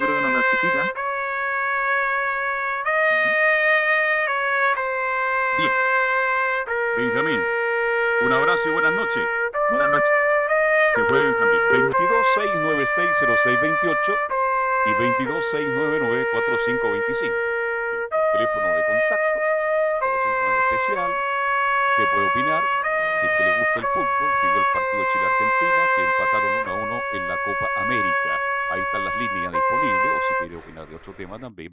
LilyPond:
\new Staff \with { instrumentName = "trumpet" } { \time 4/4 \tempo 4 = 63 c''4 cis''2 dis''4~ | dis''8 cis''8 c''2 ais'4~ | ais'2 d''4 dis''8 ais'8~ | ais'8 c''8 d''2 c''4 |
ais'2. dis''4~ | dis''4 c''4 cis''2 | dis''4 cis''4 c''2 | cis''2. c''4 | }